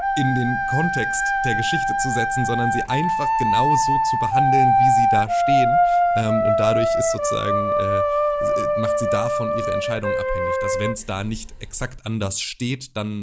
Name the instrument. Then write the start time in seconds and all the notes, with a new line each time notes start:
flute
0.00 G5
2.87 A5
4.30 G5
5.26 F5
6.21 E5
7.16 D5
10.01 C5